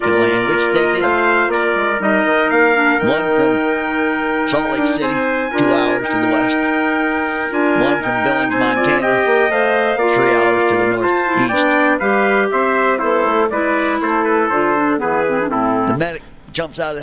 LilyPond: <<
  \new Staff \with { instrumentName = "trumpet" } { \time 4/4 \tempo 4 = 120 d''4. dis''8 f''4 d''4 | dis''4 f''4 g''2~ | g''2 gis''2 | g''2. gis''4 |
g''4 gis''4 g''4 f''4~ | f''2 a''4 g''4 | f''4 e''4 c''4 d''4 | c''8 b'8 c''4 b'4 a'4 | }
  \new Staff \with { instrumentName = "trumpet" } { \time 4/4 ais'2 c''4 ais'4~ | ais'1~ | ais'2 c''4 ais'4~ | ais'1~ |
ais'4 c''8 d''8 dis''2 | d''2 c''4 d''4 | b'4 c''4 e'4 b'4 | a'2 gis'4 e'4 | }
  \new Staff \with { instrumentName = "clarinet" } { \time 4/4 f'1 | dis'4. d'8 dis'2~ | dis'2. f'4 | dis'2. f'4 |
dis'4. f'8 g'4 c''4 | f'2~ f'8 e'8 d'4 | g'2 a'4 e'4~ | e'4 f'8 d'8 b8 c'16 d'16 c'4 | }
  \new Staff \with { instrumentName = "bassoon" } { \time 4/4 ais,4 ais4 a4 ais8 gis8 | g8 dis8 ais4 dis2~ | dis4 dis'8 d'8 c'4 d'4 | dis'2. d'4 |
dis'4 c'4. ais8 a4 | ais2 f'4 b4 | g4 c'4 b8 a8 gis4 | a4 d4 e4 a,4 | }
>>